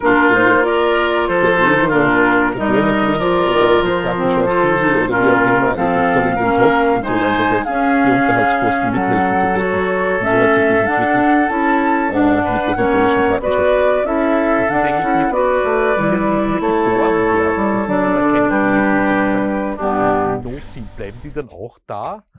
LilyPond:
<<
  \new Staff \with { instrumentName = "flute" } { \time 4/4 \tempo 4 = 94 ais'8 c''8 d''4 c''4 ais'4 | dis''4 d''4 c''2 | ais'4 f''2 gis''4 | f''2 fis''4 cis''4 |
e''4 fis''4 a''4 fis''4~ | fis''4 d''4 e''4 fis''4 | d''2 cis''2 | d''4 b'2 g'4 | }
  \new Staff \with { instrumentName = "oboe" } { \time 4/4 f'4 ais'4 a'4 f'4 | ais'2. a'4 | f'4 a'4 ais'4 c''4 | gis'2 a'2~ |
a'2.~ a'8 b'8 | cis''4 b'4 a'2 | b'2 a'2~ | a'4 g'2 d'4 | }
  \new Staff \with { instrumentName = "clarinet" } { \time 4/4 d'8 dis'8 f'4. dis'8 d'4 | dis'4 f'4. c'8 f'8 dis'8 | cis'4 c'4 cis'4 dis'4 | cis'2. fis'4 |
cis'4 d'4 e'4 d'4 | cis'4 fis'4 e'4 d'8 e'8 | fis'4 e'2. | d'2. b4 | }
  \new Staff \with { instrumentName = "bassoon" } { \time 4/4 ais2 f4 ais,4 | g4 f8 dis8 f2 | ais,4 f4 ais4 gis4 | cis'4 cis4 fis2 |
a4 d'4 cis'4 d'4 | ais4 b4 cis'4 d'8 cis'8 | b8 a8 g4 a4. g8 | fis8 d8 g2 g,4 | }
>>